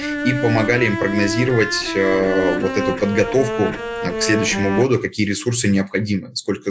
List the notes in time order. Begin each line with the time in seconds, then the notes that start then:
0.00 D4
0.72 E4
1.50 F4
1.84 E4
2.26 D4
2.60 C4
2.98 A#3
3.36 A3
3.75 A#3
4.10 A3
4.51 G3